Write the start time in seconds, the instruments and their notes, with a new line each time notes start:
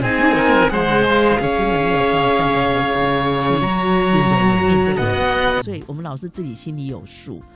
0.00 cello C4, viola D#4, oboe G#4, violin G#5
0.37 oboe A#4
0.68 cello G#3, viola G#4, oboe C5, violin F#5
1.07 violin F5
1.40 cello C#4, oboe C#5
2.94 cello C#3
3.60 cello F#3, viola F#4, violin A#5
4.95 cello B3, oboe D#5, violin F#5